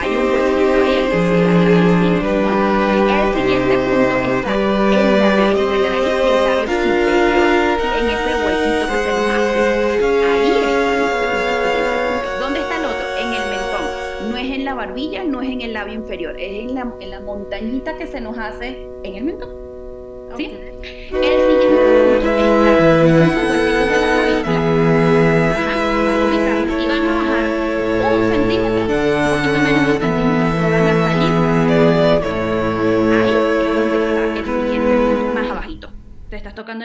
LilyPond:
<<
  \new Staff \with { instrumentName = "violin" } { \time 4/4 \tempo 4 = 54 c''2 b'4 c''4 | d''4 dis''4 f''4 fis''4~ | fis''4 f''2 fis''4~ | fis''4 dis''2.~ |
dis''2. b'4 | e''8. fis''4~ fis''16 e''2 | cis''2 fis''4 e''4~ | e''8 d''8 cis''2 b'4 | }
  \new Staff \with { instrumentName = "violin" } { \time 4/4 g'4 gis'4 g'2 | b'4 c''4 ais'2 | c''4 cis''2.~ | cis''4 b'2.~ |
b'2. fis'4 | b'4 a'4 gis'4 b'4 | a'1 | gis'4 e'2. | }
  \new Staff \with { instrumentName = "viola" } { \time 4/4 dis'4 d'2 dis'4 | g'2 f'4 dis'4 | gis'2. fis'4~ | fis'1~ |
fis'2. dis'4 | e'4. dis'8 b4 e'4~ | e'2 d'8 cis'8 b8 a8 | b4 a2 b4 | }
  \new Staff \with { instrumentName = "cello" } { \time 4/4 c'4 f4 g4 c4 | g4 c'4 d'4 dis'4 | gis4 cis'4 b4 ais4~ | ais4 b2.~ |
b2.~ b8 a8 | gis8 e8 b4 e4 gis4 | a4 a,4 d4 e4~ | e4 a,4 a4 gis4 | }
>>